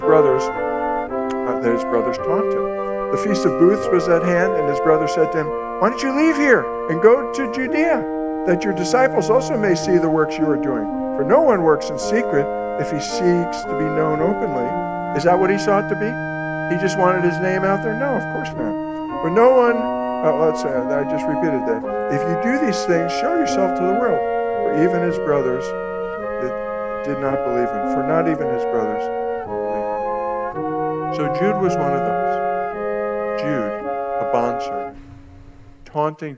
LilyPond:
<<
  \new Staff \with { instrumentName = "flute" } { \time 4/4 \tempo 4 = 55 f''4 e''4 d''4 dis''4 | f''4 d''2 g''4~ | g''2. f''4~ | f''2 g''2~ |
g''4 ais''2 gis''4 | fis''4 f''2 dis''4~ | dis''4 f''4 fis''4 gis''4 | fis''4 f''4 dis''4 f''4 | }
  \new Staff \with { instrumentName = "horn" } { \time 4/4 a'4 g'8 c''4 b'8 c''4~ | c''4 ais'2.~ | ais'2 c''2 | ais'1~ |
ais'2 dis''2 | c''4 cis''2. | c''4 cis''2 c''4 | ais'8 c''8 cis''4 c''4 cis''4 | }
  \new Staff \with { instrumentName = "trombone" } { \time 4/4 c'8 d'8 e'8 f'8 g'2 | f'2. dis'4~ | dis'1 | d'8 c'8 d'4 dis'2~ |
dis'4. f'8 fis'4 dis'4 | gis'2 ais'2 | gis'2 ais'4 dis'8 f'8 | fis'4 gis'2. | }
  \new Staff \with { instrumentName = "tuba" } { \time 4/4 a8 b8 c'4 g4 c'8 ais8 | a4 ais2 dis'4 | dis4 dis'8 d'8 c'8 ais8 gis4 | ais8 gis8 g8 f8 dis2~ |
dis4 dis'8 cis'8 b4 c'4 | gis4 cis'8 c'8 ais8 gis8 fis4 | gis4 cis'8 c'8 ais4 gis4 | dis4 f8 fis8 gis4 cis'4 | }
>>